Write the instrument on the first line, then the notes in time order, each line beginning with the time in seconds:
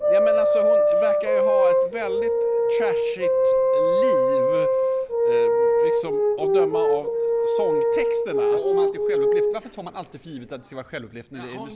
horn
0.00 D5
1.25 C5
1.91 A#4
3.19 C5
5.09 A#4
6.06 G#4
6.38 G4
6.70 A4
7.03 A#4
8.29 G#4
8.61 G4
8.94 G#4